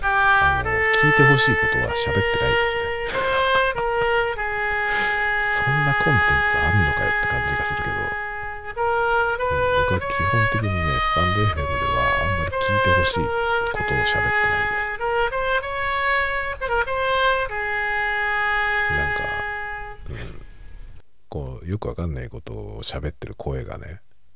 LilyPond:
\new Staff \with { instrumentName = "oboe" } { \time 4/4 \tempo 4 = 96 g'4 a'2 ais'4~ | ais'4 c''4 ais'4 gis'4~ | gis'1~ | gis'2 ais'4 b'4 |
cis''4 dis''4. cis''4. | c''4 ais'4 gis'2 | ais'8 c''8 cis''4. c''16 ais'16 c''4 | gis'1 | }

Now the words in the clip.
あの、聞いてほしいことは喋ってないですね。そんなコンテンツあんのかよって感じがするけど、うん、僕は基本的にね、スタンド FM ではあんまり聞いてほしい ことを喋ってないです。なんか、うん、こう、よくわかんないことを喋ってる声がね、